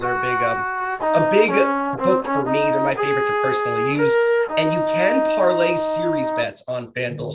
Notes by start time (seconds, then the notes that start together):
0.01 F#4
1.01 D#4
1.48 C#4
1.99 C4
2.26 C#4
2.45 D#4
2.97 G#4
3.98 A#4
4.49 D#4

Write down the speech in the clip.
They're a big, um, a big book for me. They're my favorite to personally use. And you can parlay series bets on FanDuel.